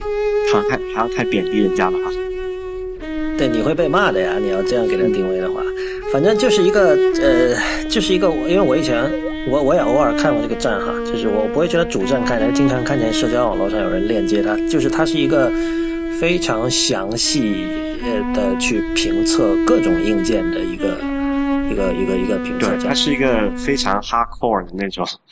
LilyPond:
\new Staff \with { instrumentName = "viola" } { \time 4/4 \tempo 4 = 80 gis'4 fis'2. | dis'4 fis'2. | gis'4 fis'8 e'8 dis'2~ | dis'4 d'4 ais2 |
b8 cis'8 dis'4 e'2~ | e'2. dis'4 | b4 e'2~ e'8. d'16 | cis'4 b2. | }